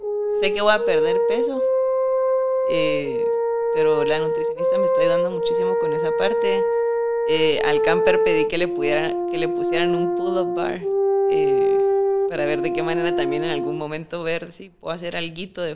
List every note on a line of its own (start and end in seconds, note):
0.00 0.76 G#4
0.76 1.52 A#4
1.52 3.04 C5
3.04 4.56 A#4
4.56 5.31 C5
5.31 7.55 A#4
7.55 8.50 A4
8.55 10.80 F4
10.80 12.32 G4
12.33 13.85 F4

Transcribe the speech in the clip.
sé que voy a perder peso, eh, pero la nutricionista me está ayudando muchísimo con esa parte. Eh, al camper pedí que le, pudiera, que le pusieran un pull-up bar eh, para ver de qué manera también en algún momento ver si puedo hacer algo de